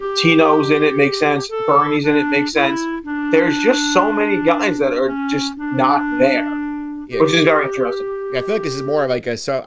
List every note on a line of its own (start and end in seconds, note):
0.00 1.49 G4
1.49 1.99 A4
2.01 2.52 D4
2.52 3.02 E4
3.03 5.04 D4
5.04 5.54 C#4
5.56 7.07 D4
7.08 9.21 G4